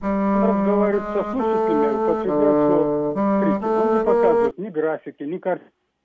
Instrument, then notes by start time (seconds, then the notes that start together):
bassoon
0.02 G3
0.90 G#3
1.38 A3
2.26 D3
3.14 G3
3.60 A3
4.04 A#3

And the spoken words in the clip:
Он разговаривает со слушателями, употребляет слово «смотрите». Он не показывает ни графики, ни картинки,